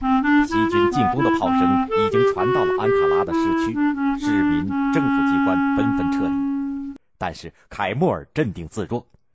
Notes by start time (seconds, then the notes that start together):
0.01 C4
0.22 D4
0.49 E4
0.70 F4
0.91 B3
1.16 E4
1.41 C4
1.87 A4
2.11 G4
2.35 F#4
2.79 G4
3.26 E4
3.71 D4
3.93 C#4
4.19 D4
4.65 C#4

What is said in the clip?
西军进攻的炮声已经传到了安卡拉的市区，市民、政府机关纷纷撤离。但是凯莫尔镇定自若，